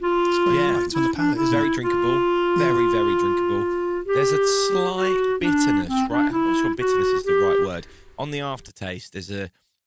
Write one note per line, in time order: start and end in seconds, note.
0.00 0.90 F4
0.91 1.13 E4
1.15 1.34 D4
1.34 1.79 E4
1.81 4.05 F4
4.05 4.94 G4
4.94 5.39 F#4
5.39 5.84 D4
5.85 6.08 C4
6.09 6.30 D4
6.30 6.75 E4
6.77 7.22 F#4
7.23 7.68 G4